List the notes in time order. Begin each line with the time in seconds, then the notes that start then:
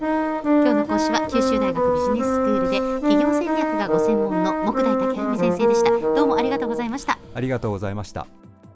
0.00 D#4
0.43 D4
0.87 D#4
1.31 C4
1.73 B3
2.17 C4
3.01 D4
3.45 D#4
3.86 D#3
4.29 D#4
4.72 C4
5.15 G#3
5.36 F3
5.58 A#3
5.99 D#3